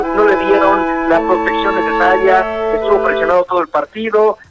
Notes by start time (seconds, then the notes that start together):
0.00 E4 B4 G#5
1.11 A3 C#5 A5
2.21 A4 E5
2.80 G4 B4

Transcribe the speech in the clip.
No, le dieron la protección necesaria, estuvo presionado todo el partido.